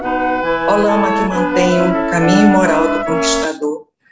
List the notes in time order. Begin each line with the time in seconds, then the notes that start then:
0.00 B2 D#4 B4 F#5
0.42 E3 E4 G#5
0.86 A3 C#5 A5
1.28 B3 D4 B4 G#5
1.52 F#5
1.69 C#4 E4 E5
1.93 A4
2.17 D4 F#5
2.61 G#3 B4 E5
3.05 A#3 C#4 C#5